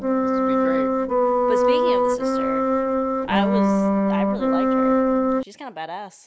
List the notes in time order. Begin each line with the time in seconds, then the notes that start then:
0.00 C4
1.08 B3
2.17 C4
3.29 G3
4.38 C4